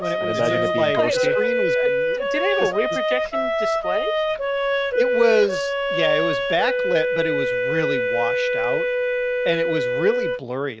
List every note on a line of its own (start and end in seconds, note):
0.00 1.09 D#5
1.11 2.19 B4
2.19 2.72 C#5
2.72 3.26 D#5
3.31 3.82 E5
3.82 4.37 D#5
4.38 4.92 C#5
4.92 5.46 B4
5.47 6.57 C#5
6.58 10.39 B4